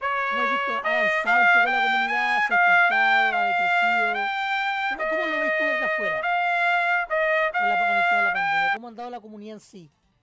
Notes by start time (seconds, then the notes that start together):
0.01 C#5
0.83 D#5
1.25 F5
1.66 G5
2.07 G#5
2.50 F5
2.90 G5
3.32 F5
4.14 G5
4.98 D#5
6.22 F5
7.09 D#5
7.53 F5
8.34 G5